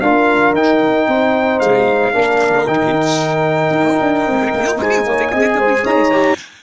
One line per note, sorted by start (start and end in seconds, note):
0.00 0.53 D4
0.00 0.55 F4
0.00 1.08 A#4
0.00 0.53 F5
0.53 1.06 D#4
0.53 2.12 D#4
0.53 1.59 G5
1.07 1.59 C4
1.07 2.13 C5
1.59 2.12 G#3
1.59 2.65 F5
2.12 2.67 A#3
2.12 2.65 D4
2.12 4.79 A#4
2.66 3.70 D#3
2.66 5.33 D#4
2.66 4.79 G5
3.70 3.97 D#4
4.00 4.26 D4
4.26 4.53 C4
4.55 4.80 A#3
4.79 5.06 G#3
4.79 5.05 C5
4.79 5.86 G#5
5.06 5.32 A#3
5.06 5.31 C#5
5.31 5.57 C4
5.31 6.12 G#4
5.31 5.58 D#5
5.57 5.84 G#3
5.57 5.84 C5
5.84 6.35 D#4
5.84 6.35 C#5
5.84 6.35 A#5
6.12 6.35 G4